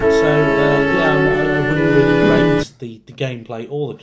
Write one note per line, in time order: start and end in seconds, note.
0.00 0.44 A3
0.00 1.31 C#4
0.00 0.87 E4
0.00 1.75 A4
0.44 0.88 G#3
0.89 1.75 F#3
0.89 1.74 F#4
1.33 2.63 D4
1.74 2.63 E3
1.74 2.63 G#4
1.74 2.63 B4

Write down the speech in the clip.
So uh, yeah, I mean, I, I wouldn't really rate the, the gameplay or the